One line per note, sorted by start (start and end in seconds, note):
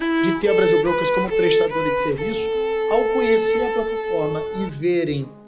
0.00 0.42 E4
0.45 0.85 A4
0.85 1.28 B4
1.30 1.69 A4
1.69 2.12 B4
2.17 4.69 A4